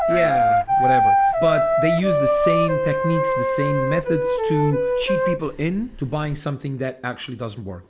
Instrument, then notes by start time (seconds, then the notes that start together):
flute
0.00 E5
0.29 F5
0.67 G5
1.33 E5
2.02 D5
2.68 C5
4.04 B4
4.38 A4
4.71 B4
5.06 C5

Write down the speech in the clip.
Yeah, whatever. But they use the same techniques, the same methods to cheat people in to buying something that actually doesn't work.